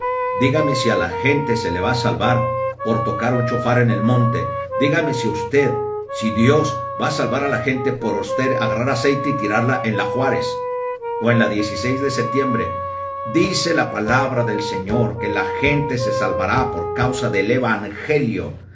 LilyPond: \new Staff \with { instrumentName = "saxophone" } { \time 4/4 \tempo 4 = 109 b'4 c''4 ais'2 | c''4 cis''4 dis''4 cis''4~ | cis''8 c''8 ais'4 gis'4 cis''4~ | cis''4. dis''8 gis'8 ais'8 c''4 |
cis''2 b'2 | ais'8 c''8 cis''2.~ | cis''4. c''8 ais'4 gis'8 ais'8~ | ais'4 c''4 gis'2 | }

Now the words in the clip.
Dígame si a la gente se le va a salvar por tocar un chofar en el monte. Dígame si usted, si Dios va a salvar a la gente por usted agarrar aceite y tirarla en la Juárez o en la 16 de septiembre. Dice la palabra del Señor que la gente se salvará por causa del Evangelio